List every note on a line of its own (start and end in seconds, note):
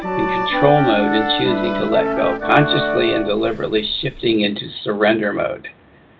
0.00 0.49 F#3
0.00 0.48 F#4
0.00 0.94 D5
0.00 0.51 A5
0.48 0.72 B3
0.48 1.90 D4
0.48 0.97 G5
0.74 0.96 C#4
0.95 1.42 D4
0.95 1.43 A4
0.95 1.45 F#5
1.42 1.90 G3
1.42 1.91 B4
1.42 2.38 E5
1.91 2.38 A3
1.91 2.38 C#4
1.91 2.15 A4
2.15 2.38 G4
2.38 3.35 D3
2.38 3.32 A3
2.38 3.34 F#4
2.38 3.33 D5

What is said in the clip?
in control mode and choosing to let go, consciously and deliberately shifting into surrender mode.